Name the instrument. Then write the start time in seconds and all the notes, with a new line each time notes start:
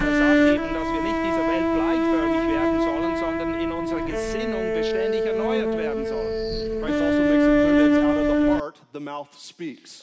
cello
0.00 D4
0.57 E4
4.11 A3
6.87 D4